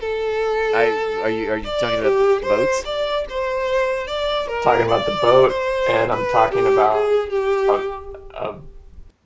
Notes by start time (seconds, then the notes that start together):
0.00 A4
1.63 D5
2.02 G4
2.42 C5
2.84 D5
3.29 C5
4.07 D5
4.47 A#4
4.88 D5
5.47 C5
6.12 B4
6.50 G4
6.92 G#4
7.29 G4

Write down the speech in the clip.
I are you are you talking about the boats? Talking about the boat, and I'm talking about a